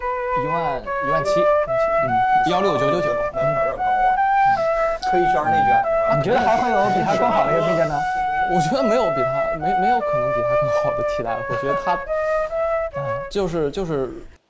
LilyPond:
\new Staff \with { instrumentName = "flute" } { \time 4/4 \tempo 4 = 144 b'2 cis''4 d''4 | e''4 fis''4 d''2 | e''4 fis''4 g''4 e''4 | fis''4 g''4 e''4 fis''4~ |
fis''4 e''2 fis''4~ | fis''4 e''2 fis''4 | d''2. cis''4~ | cis''4 dis''4 e''4 cis''4 | }